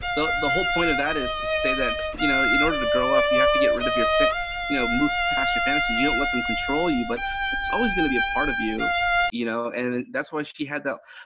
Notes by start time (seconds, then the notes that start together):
0.02 F5
1.04 D#5
2.18 F5
2.69 D5
3.80 D#5
4.31 F5
7.16 G5
8.78 F5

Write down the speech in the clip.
the The whole point of that is to say that you know, in order to grow up, you have to get rid of your, fa- you know, move past your fantasies. You don't let them control you, but it's always going to be a part of you. You know, and that's why she had that